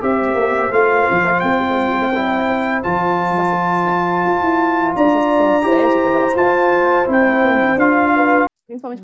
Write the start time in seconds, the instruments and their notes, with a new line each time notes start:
0.00 tuba C4, trombone G4, horn C5, trumpet E5
0.34 tuba A#3
0.71 tuba A3, trombone F4, trumpet F5
1.10 tuba F3
1.40 tuba C4, trumpet G5
2.14 trombone E4
2.82 tuba F3, trombone F4, trumpet A5
4.25 tuba F4
4.41 tuba E4
4.95 tuba D4, horn D5, trumpet A#5
5.61 tuba E4, trombone G4, horn C5
6.35 tuba F4, trombone F4, trumpet A5
7.05 tuba C4, trombone E4, trumpet G5
7.76 tuba D4, trombone F4, trumpet F5
8.15 horn B4